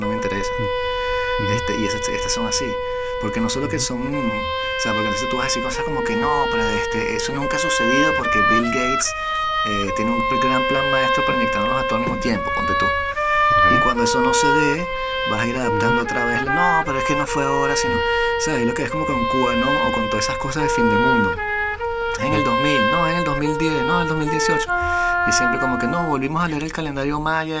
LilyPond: \new Staff \with { instrumentName = "oboe" } { \time 4/4 \tempo 4 = 73 b'1~ | b'4 c''2 ais'4~ | ais'4 c''4 d''8 e''8 dis''4 | c''2. cis''4 |
d''4 ais'4 c''4 ais'8 gis'8 | g'8 c''8 ais'2 c''4~ | c''4 ais'4 gis'8 ais'8 c''4~ | c''8 ais'4 a'8 f'2 | }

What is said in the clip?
no me interesa. este, y estas son así. Porque no solo que son, o sea, porque entonces tú vas a decir cosas como que no, pero este, eso nunca ha sucedido porque Bill Gates eh, tiene un gran plan maestro para inyectarnos a todo al mismo tiempo, ponte tú. Y cuando eso no se dé, vas a ir adaptando otra vez. No, pero es que no fue ahora, sino. ¿Sabes? Lo que es como con QAnon o con todas esas cosas de fin de mundo. En el 2000, no, en el 2010, no, en el 2018. Y siempre como que no, volvimos a leer el calendario maya